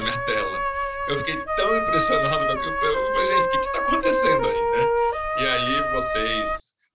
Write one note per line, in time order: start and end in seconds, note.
0.00 1.46 C#5
1.46 2.55 D#5
2.55 2.92 C#5
2.93 3.64 C5
3.64 4.01 C#5
4.02 4.38 C5
4.38 5.12 A#4
5.12 6.58 D#5